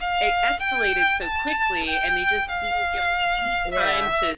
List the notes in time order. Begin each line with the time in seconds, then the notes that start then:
0.00 F5
0.59 G5
1.20 A5
1.86 G5
2.48 F5
3.71 E5